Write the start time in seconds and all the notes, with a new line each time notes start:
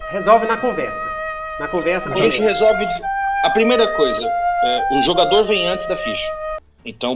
0.00 D#5
2.38 F5
3.02 G5
3.60 D#5
4.21 F5
4.77 G5
5.12 F5
5.42 D#5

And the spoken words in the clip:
Resolve na conversa. Na conversa A gente resolve... A primeira coisa, é, o jogador vem antes da ficha. Então,